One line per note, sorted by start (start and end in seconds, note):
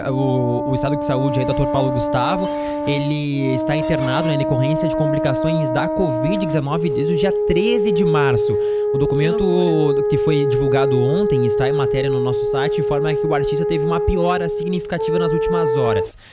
0.00 3.30 D4
3.30 6.64 D#4
6.69 14.96 G#4
14.96 16.07 A4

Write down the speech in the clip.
O, o estado de saúde aí do Dr. Paulo Gustavo, ele está internado né, em decorrência de complicações da Covid-19 desde o dia 13 de março. O documento que foi divulgado ontem, está em matéria no nosso site, informa que o artista teve uma piora significativa nas últimas horas.